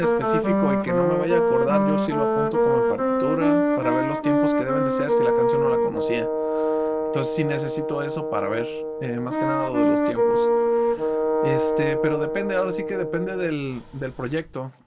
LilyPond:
\new Staff \with { instrumentName = "bassoon" } { \time 4/4 \tempo 4 = 142 ais8 a8 g4 f4 ais4 | g4 a4 ais4 c'4 | d'4 dis'4 d'4 c'4 | ais2 dis2~ |
dis1~ | dis2 dis'4 d'4 | ais2 dis2~ | dis1 | }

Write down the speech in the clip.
específico y que no me vaya a acordar, yo sí lo apunto como en partitura para ver los tiempos que deben de ser si la canción no la conocía. Entonces sí necesito eso para ver eh, más que nada lo de los tiempos. Este, pero depende, ahora sí que depende del, del, proyecto.